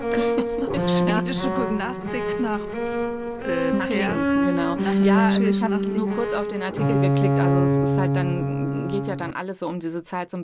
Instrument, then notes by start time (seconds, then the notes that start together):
double bass
0.00 A#3
0.74 F3
1.39 F#3
2.06 G#3
2.73 A#3
3.41 C4
4.11 C#4
4.76 G3
6.09 G#3
6.77 C#3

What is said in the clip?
Schwedische Gymnastik nach äh, nach per, Lingen, genau. Nach, ja, nach also ich habe nur kurz auf den Artikel geklickt. Also es ist halt dann, geht ja dann alles so um diese Zeit so ein